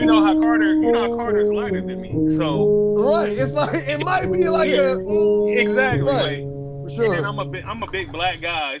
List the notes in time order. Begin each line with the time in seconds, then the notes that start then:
0.00 D#4
0.83 A#3
1.25 G#3
1.67 F#3
2.12 D#3
2.53 G#3
3.38 C#3
4.23 F#3
5.06 G#3
5.91 C#3